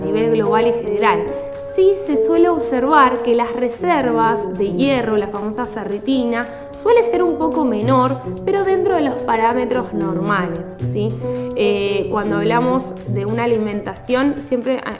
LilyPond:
\new Staff \with { instrumentName = "tuba" } { \time 4/4 \tempo 4 = 142 dis4 ais4 gis4 cis'4~ | cis'4 a4 ais2~ | ais4 fis8 dis8 gis8 fis8 f8 cis8 | gis2~ gis8 cis'4.~ |
cis'8 ais4 b4 b,4 fis8~ | fis8 gis8 ais8 b8 ais8 gis8 fis8 e8~ | e8 fis4 b,4 b4 ais8 | gis8 fis8 e4 fis4 b,4 | }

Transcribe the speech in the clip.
nivel global y general sí se suele observar que las reservas de hierro, la famosa ferritina, suele ser un poco menor, pero dentro de los parámetros normales. ¿sí? Eh, cuando hablamos de una alimentación, siempre